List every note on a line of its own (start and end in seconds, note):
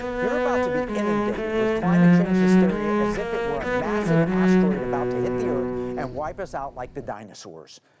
0.00 0.87 B3
0.87 1.32 G#3
1.37 1.82 A3
1.82 2.24 F3
2.24 2.69 F#3
2.70 3.15 G#3
3.16 3.61 A#3
3.63 3.84 B3
3.84 4.06 G#3
4.06 4.27 E3
4.27 4.72 F#3
4.76 6.11 B2